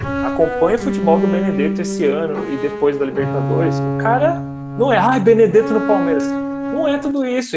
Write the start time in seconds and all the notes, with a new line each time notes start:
0.02 C#4
0.41 B3
0.78 G3
2.38 G#3
3.18 C#3
5.53 C#4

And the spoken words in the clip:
acompanha o futebol do Benedetto esse ano e depois da Libertadores. O cara não é, ai, Benedetto no Palmeiras. Não é tudo isso.